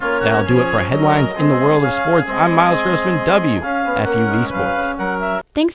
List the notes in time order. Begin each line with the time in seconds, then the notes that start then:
0.00 A#3 C#4 F4 C#5
0.20 F#4
0.45 F3 G#4
0.89 F#3 A#4 D#5
1.35 G#3 C4 G#4
1.78 C#3 C#4 F5
2.25 G#3 C4 D#5
3.61 C#4 F5
3.84 B3
4.03 A#3 F#5
4.09 A#4
4.28 G#3
4.49 F#3 B4 F5
4.74 C#3
4.96 F#3 A#4 F#5
5.19 E5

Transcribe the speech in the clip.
That'll do it for headlines in the world of sports. I'm Miles Grossman, WFUV Sports. Thanks